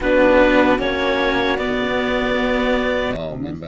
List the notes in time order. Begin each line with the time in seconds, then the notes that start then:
0.00 B3 D4 F#4 B4
0.78 A#3 C#4 C#5
1.57 B3 D5